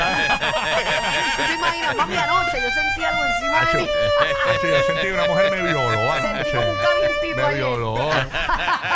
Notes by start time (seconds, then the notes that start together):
0.00 G#5
0.40 A#5
2.14 F5
2.55 G5
2.99 F5
3.41 E5
3.85 D5
4.26 C#5
5.13 D5
5.57 E5
6.40 D5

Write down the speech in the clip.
Ah, ¿Tú te imaginas, mami, anoche yo sentí algo encima de mí? acho, yo sentí una mujer me violó anoche. Sentí como un calientito Me ayer. violó.